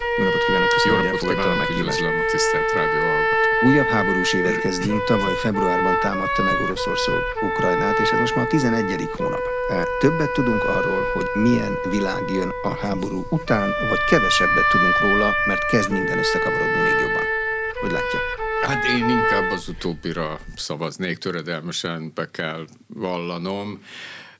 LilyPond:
\new Staff \with { instrumentName = "oboe" } { \time 4/4 \tempo 4 = 98 ais'2 b'4 a'4~ | a'1 | b'4 a'4 cis''4 b'4 | a'2. b'4~ |
b'1~ | b'2 d''2~ | d''2 a'2~ | a'4 b'4 a'8 gis'8 a'4 | }